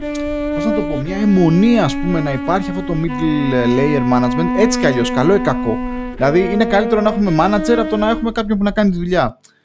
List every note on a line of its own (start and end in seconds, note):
0.00 1.03 D4
1.06 3.06 C#4
3.06 6.16 B3
6.19 7.23 A#3
7.26 8.29 D#4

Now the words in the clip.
Πώς να το πω, μια αιμονία ας πούμε να υπάρχει αυτό το middle layer management έτσι κι αλλιώς, καλό ή κακό. Δηλαδή είναι καλύτερο να έχουμε manager από το να έχουμε κάποιον που να κάνει τη δουλειά